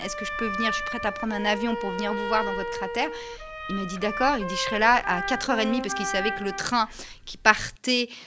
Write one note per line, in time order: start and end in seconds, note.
0.00 1.26 D5
1.28 3.38 A#4
3.38 4.00 D#5
4.00 4.39 D5
4.39 4.80 C5
4.80 5.01 B4
5.02 5.44 G4
5.46 5.87 C4
5.87 6.71 G4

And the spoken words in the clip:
Est-ce que je peux venir? Je suis prête à prendre un avion pour venir vous voir dans votre cratère. Il m'a dit d'accord, il dit je serai là à 4h30 parce qu'il savait que le train qui partait